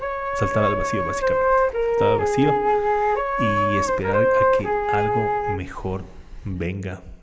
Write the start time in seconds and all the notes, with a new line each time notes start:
0.00 C#5
1.21 C5
1.73 A#4
2.18 G#4
3.15 C#5
3.87 C5
4.02 A#4
4.12 C5
4.63 G#4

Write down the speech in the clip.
saltar al vacío, básicamente. Saltar al vacío y esperar a que algo mejor venga